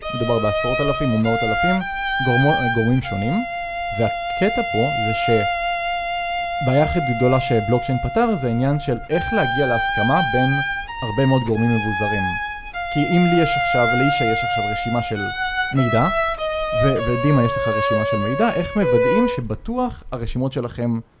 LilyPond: \new Staff \with { instrumentName = "violin" } { \time 4/4 \tempo 4 = 99 dis''2 f''4 g''4~ | g''4 f''2.~ | f''1~ | f''2. g''4~ |
g''2 ais''4 gis''4~ | gis''4 f''2.~ | f''4 fis''4 e''4 dis''4 | cis''2. b'4 | }